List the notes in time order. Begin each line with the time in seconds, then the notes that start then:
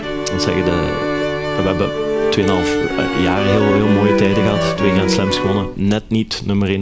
0.00 D3 D4 F#4 D5
1.94 A3
2.13 G4
2.37 D4 A4 F#5
2.88 A#3 C#4 F#4
3.35 B3 D5
3.57 C#4 C#5
3.82 G3 D4 B4
4.06 E4 B4
4.31 F#3 F#4 D5
4.52 E3 G4 C#5
4.76 F#3 C#4 A#4 C#5
5.01 E4 B4
5.24 B2 D4 F#4